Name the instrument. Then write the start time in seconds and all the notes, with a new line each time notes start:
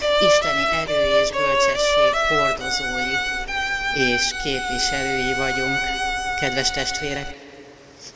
violin
0.01 D5
0.41 E5
0.87 D5
1.32 C#5
1.74 D5
2.13 E5
2.60 F#5
3.47 G5
4.30 F#5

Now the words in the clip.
isteni erő és bölcsesség hordozói és képviselői vagyunk, kedves testvérek,